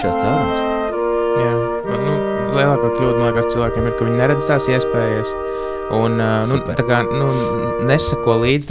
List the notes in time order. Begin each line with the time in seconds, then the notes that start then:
0.00 A3 C4 C5 F5
0.47 D#5
0.88 A#3 F4 A#4 D5
1.82 G3 G4 D#5
2.69 A#3 F4 D5
3.60 D#3 G4 D#5
6.73 A#3 F4 D5